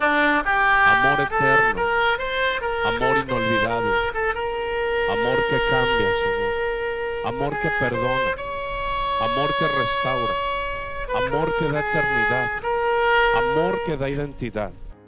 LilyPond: \new Staff \with { instrumentName = "oboe" } { \time 4/4 \tempo 4 = 138 d'4 g'2 a'4 | ais'4 c''4 ais'4 a'8 c''8~ | c''8 ais'4 a'8 ais'2~ | ais'1~ |
ais'4~ ais'16 gis'4 c''4 cis''8.~ | cis''1~ | cis''4. b'8 ais'4 gis'4~ | gis'4 ais'2. | }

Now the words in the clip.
Amor eterno, amor inolvidable, amor que cambia, Señor, amor que perdona, amor que restaura, amor que da eternidad, amor que da identidad,